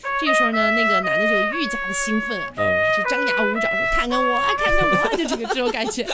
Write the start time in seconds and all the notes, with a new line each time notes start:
0.03 C#5
0.25 D#5
0.52 E5
1.03 D#5
1.51 C#5
2.57 D#5
3.04 B4
3.54 E5
4.10 C#5
4.57 D5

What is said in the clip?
这个时候呢，那个男的就愈加的兴奋啊，就张牙舞爪说看看我，看看我，就这个这种感觉。